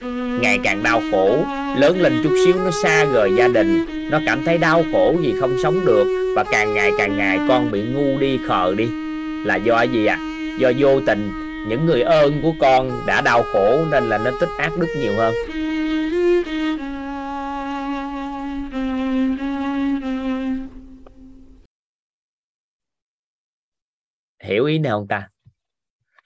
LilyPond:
\new Staff \with { instrumentName = "viola" } { \time 4/4 \tempo 4 = 93 b4 dis'4 cis'4 dis'8 fis'8 | gis'4 fis'8 e'8 dis'2 | fis'2 gis'4 d'4 | dis'1~ |
dis'1 | gis'2. ais'4 | dis'4 f'8 dis'8 cis'2~ | cis'4 c'4 cis'4 c'4 | }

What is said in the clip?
ngày càng đau khổ. Lớn lên chút xíu nó xa rời gia đình nó cảm thấy đau khổ gì không sống được và càng ngày càng ngày con bị ngu đi khờ đi. Là do gì à do vô tình những người ơn của con đã đau khổ nên là nó tích ác đức nhiều hơn. Hiểu ý nào không ta?